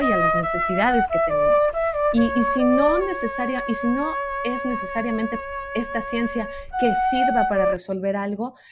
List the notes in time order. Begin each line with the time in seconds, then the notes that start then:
0.00 D#5
0.42 E5
0.87 F#5
1.09 E5
1.29 D5
1.73 E5
1.93 D5
2.16 C#5
2.59 D5
3.00 C#5
6.70 F#5
7.52 D5